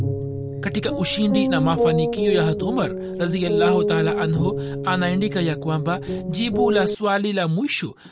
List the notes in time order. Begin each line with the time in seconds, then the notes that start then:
0.00 C#3
0.87 C#4
1.29 C4
1.76 A#3
2.15 G#3
2.57 F#3
3.46 G#3
4.35 C#3
6.07 F#3
6.51 G#3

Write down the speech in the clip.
katika ushindi na mafanikio ya hat umar raziallahu taala anhu anaandika ya kwamba jibu la swali la mwisho